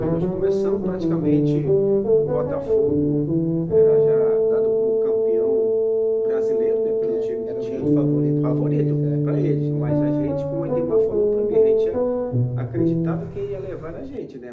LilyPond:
\new Staff \with { instrumentName = "tuba" } { \time 4/4 \tempo 4 = 146 e8 fis8 g4 fis8 e8 d4 | g4 a8 b8 cis'8 a8 d4 | e4 a2.~ | a1~ |
a2. d4~ | d1 | d'4 cis'4 b8 a8 gis4 | a4 b4 b,4 e4 | }